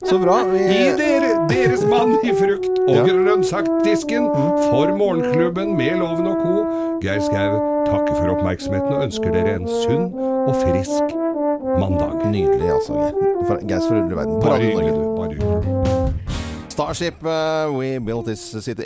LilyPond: \new Staff \with { instrumentName = "horn" } { \time 4/4 \tempo 4 = 119 fis'2 e'4 fis'8 gis'8 | a'8 g'8 fis'2 e'4 | d'2 b4 e'4~ | e'2 d'2~ |
d'4 cis'4 a4 ais4 | c'4. d'8 e'8 d'8 c'8 d'8 | e'8 g'8 a'8 d'8 g'8 f'8 e'4 | a2~ a8 gis8 c'4 | }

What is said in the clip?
Så bra. Vi, Gi dere, deres mann i frukt- og Ja. grønnsakdisken for Morgenklubben med Loven og co. Geir Skau takker for oppmerksomheten og ønsker dere en sunn og frisk mandag. Nydelig, altså. Geir. Geirs forunderlige verden. På Radio Norge. du. Bare hyggelig. Starship, uh, We Built This City.